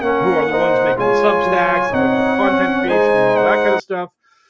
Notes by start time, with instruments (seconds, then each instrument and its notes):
0.00 tuba A#3, trombone C#4, horn A#4, trumpet F#5
0.50 trombone D#4, horn C5
0.96 tuba G#3, trombone F4, horn C#5, trumpet G#5
1.43 tuba F#3
1.90 tuba C4, trombone D#4, trumpet F#5
2.38 trombone C#4
2.88 tuba G#3, trombone D#4, horn C5, trumpet G#5
3.36 trumpet F#5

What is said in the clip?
who are the ones making the Substacks and doing all the content creation and all that kind of stuff.